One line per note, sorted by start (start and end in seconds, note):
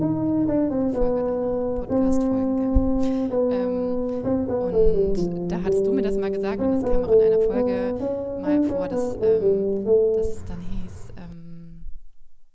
0.00 0.47 D#4
0.47 0.69 D4
0.69 0.93 C4
0.93 1.87 B3
1.89 3.29 C4
3.30 4.23 B3
4.24 4.47 C4
4.48 4.71 B3
4.72 4.93 A3
4.93 5.16 G3
5.16 5.63 F3
5.64 6.58 G3
6.58 6.81 C4
6.82 7.06 B3
7.06 7.52 A3
7.52 7.99 B3
7.99 8.44 C#4
8.44 8.68 D4
8.68 8.91 C#4
8.91 9.14 B3
9.20 9.40 A3
9.40 9.85 G3
9.85 10.32 A3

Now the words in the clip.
bin ja auch ein Verfolger deiner Podcast-Folgen, ähm, und da hattest du mir das mal gesagt und das kam auch in einer Folge mal vor, dass, ähm, dass es dann hieß, ähm,